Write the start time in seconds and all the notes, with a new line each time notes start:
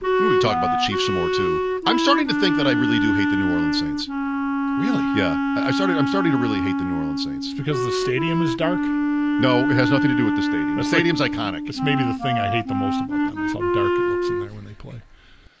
0.01 F#4
0.45 B3
0.90 F#4
1.82 E4
2.24 D4
4.06 C#4
7.68 F#4
8.12 E4
8.59 D4
11.74 C4
12.17 A#3
12.64 C4
13.07 D4
13.32 D#4
13.57 F4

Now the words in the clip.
we can talk about the Chiefs some more too. I'm starting to think that I really do hate the New Orleans Saints. Really? Yeah, I started. I'm starting to really hate the New Orleans Saints. It's because the stadium is dark. No, it has nothing to do with the stadium. The That's like- stadium's iconic. That's maybe the thing I hate the most about them is how dark it looks in there when they play.